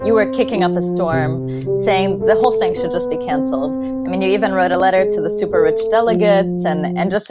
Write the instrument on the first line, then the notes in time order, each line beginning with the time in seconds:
tuba
0.00 C4
0.54 F3
1.11 C3
1.64 G3
2.20 A3
2.75 B3
3.29 C4
4.95 G#3
5.51 A3
6.07 F3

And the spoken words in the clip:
you were kicking up a storm, saying the whole thing should just be canceled. I mean, you even wrote a letter to the super rich delegates, and and just